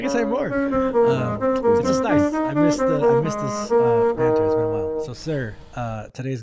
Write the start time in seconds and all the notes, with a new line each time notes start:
0.00 C#3
0.48 C#4
0.70 C4
0.92 A#3
1.15 G#3
1.39 C4
1.62 A#3
1.82 C4
2.08 D4
2.31 D#4
2.53 D4
2.77 C4
3.00 A#3
3.22 G#3
3.68 A#3
4.15 D#3